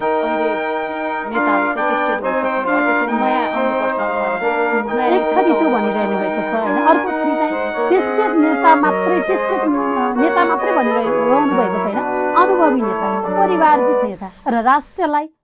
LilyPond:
<<
  \new Staff \with { instrumentName = "trumpet" } { \time 4/4 \tempo 4 = 136 g''2. f''4 | g''4 gis''8 g''8 f''4 g''4~ | g''4 f''2 g''4~ | g''2. gis''4 |
fis''2. f''4 | dis''2 cis''4 fis''4 | dis''4 cis''2 b'4~ | b'4 cis''4 d''2 | }
  \new Staff \with { instrumentName = "saxophone" } { \time 4/4 ais'1 | d''4 c''4. ais'4. | c''2 ais'2~ | ais'1~ |
ais'4 c''8 cis''8 dis''4. cis''8~ | cis''4 c''4 gis'4 cis''4~ | cis''8 b'4. ais'4 fis'4~ | fis'8 gis'8 a'2 b'4 | }
  \new Staff \with { instrumentName = "trombone" } { \time 4/4 dis'2. f'4 | d'4 dis'4 f'4 dis'4~ | dis'2 d'4 dis'4~ | dis'2. f'4 |
dis'2 gis'2 | ais'4 gis'8 fis'8 f'4 fis'4~ | fis'8 gis'16 a'16 gis'4 fis'8 e'8 d'4~ | d'4 e'4 d'8. cis'16 b4 | }
  \new Staff \with { instrumentName = "bassoon" } { \time 4/4 dis2 dis'4 d'4 | b4 c'4 d'4 dis'4 | c'4 gis4 ais4 dis4~ | dis2 dis'4 d'4 |
dis'4 gis8 ais8 c'4 cis'4 | fis4 gis4 cis4 ais4 | b4 e4 fis4 b,4 | b4 a8 g8 fis4 gis4 | }
>>